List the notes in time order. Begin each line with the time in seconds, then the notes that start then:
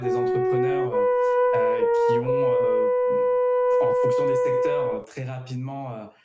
0.01 F#4
0.90 B4
1.78 A#4
2.24 B4